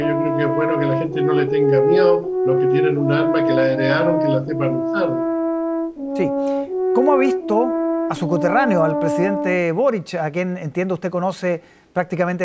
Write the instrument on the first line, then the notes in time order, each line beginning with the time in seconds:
horn
0.00 E4
1.11 F#4
1.46 G#4
2.23 F#4
2.95 E4
3.68 D#4
4.45 E4
5.96 C#4
6.67 F#4
7.39 E4
8.14 D4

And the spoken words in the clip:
Y yo creo que es bueno que la gente no le tenga miedo, los que tienen un arma, que la heredaron, que la sepan usar. Sí. ¿Cómo ha visto a su coterráneo, al presidente Boric, a quien entiendo usted conoce prácticamente